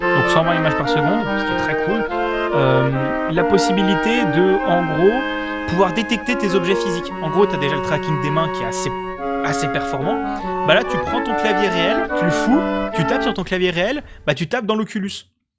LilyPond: <<
  \new Staff \with { instrumentName = "flute" } { \time 4/4 \tempo 4 = 144 c''8 d''8 dis''4 f''4 g''4~ | g''4 f''8 dis''8 d''4 dis''4 | f''4 g''2. | gis''1~ |
gis''4 ais''2.~ | ais''2 f''2 | fis''4 a''4 gis''4 fis''4 | e''4 d''4 e''2 | }
  \new Staff \with { instrumentName = "oboe" } { \time 4/4 a'4 g'8 a'8 ais'2~ | ais'8 c''16 ais'16 c''4 ais'4 g'4 | ais'2. c''4~ | c''2. cis''4~ |
cis''1~ | cis''1~ | cis''2 d''8 e''16 a'4~ a'16~ | a'8 g'8 fis'4 b'4 a'8 g'8 | }
  \new Staff \with { instrumentName = "clarinet" } { \time 4/4 f'4 dis'4 d'4 dis'4~ | dis'4 f'2 dis'4 | d'4 dis'2.~ | dis'2. f'4~ |
f'4 fis'2.~ | fis'2 gis'2 | cis'4 fis'4. e'8 d'4 | cis'4 d'2 cis'4 | }
  \new Staff \with { instrumentName = "bassoon" } { \time 4/4 f4 c'4 ais8 gis8 g8 f8 | dis4 a4 ais4 c'4 | ais4 dis'4 d'4 c'4 | gis2. cis'8 c'8 |
ais8. cis'16 fis2.~ | fis2 cis'2 | a8 gis8 fis4 b8 cis'8 d'4 | a4 b8 a8 g4 a4 | }
>>